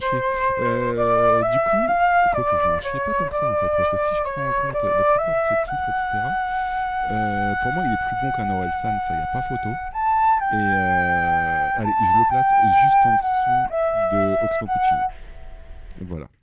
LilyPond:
\new Staff \with { instrumentName = "flute" } { \time 4/4 \tempo 4 = 127 c''2 d''4 e''4 | f''4 d''4 cis''4 d''4~ | d''4 cis''4 d''4 e''4 | fis''1~ |
fis''1~ | fis''4 a''4 g''2~ | g''4 a''4 g''2 | fis''4 e''2 fis''4 | }